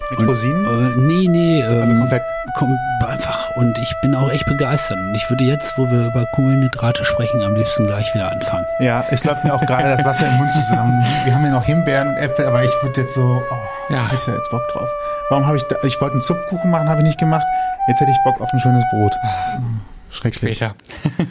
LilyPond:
\new Staff \with { instrumentName = "flute" } { \time 4/4 \tempo 4 = 98 d''2 e''2 | fis''4 e''2.~ | e''2. d''4~ | d''4 e''2 fis''4~ |
fis''2. e''4 | d''4 cis''2 d''4~ | d''2. e''4 | fis''4 g''4 fis''2 | }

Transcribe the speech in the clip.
Mit Und, Rosinen? Äh, nee, nee. Ähm, Also komplett. Kom einfach. Und ich bin auch echt begeistert. Und ich würde jetzt, wo wir über Kohlenhydrate sprechen, am liebsten gleich wieder anfangen. Ja, es läuft mir auch gerade das Wasser im Mund zusammen. Wir haben ja noch Himbeeren und Äpfel, aber ich würde jetzt so, oh, Ja. ich da jetzt Bock drauf. Warum habe ich da, ich wollte einen Zupfkuchen machen, habe ich nicht gemacht. Jetzt hätte ich Bock auf ein schönes Brot. Schrecklich. Später.